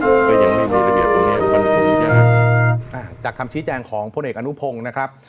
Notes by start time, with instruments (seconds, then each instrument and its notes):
0.00 tuba A3, trombone C4, horn C5, trumpet F5
0.32 trumpet D#5
0.67 tuba A#3, trombone F4, horn A#4, trumpet D5
1.02 tuba G#3
1.38 tuba G3, trombone D#4, trumpet D#5
1.72 tuba D#3
2.08 tuba A#2, trumpet F5